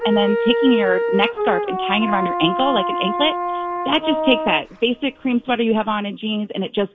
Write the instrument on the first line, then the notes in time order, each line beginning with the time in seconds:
trombone
0.00 A#4
1.36 G#4
1.67 F#4
2.00 F4
3.98 D#4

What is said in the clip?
and then taking your neck scarf and tying it around your ankle like an anklet, that just takes that basic cream sweater you have on and jeans and it just